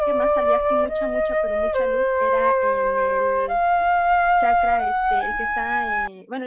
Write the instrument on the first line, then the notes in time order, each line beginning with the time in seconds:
flute
0.00 D5
0.87 D#5
1.74 C5
3.47 F5
4.78 F#5
5.20 G#5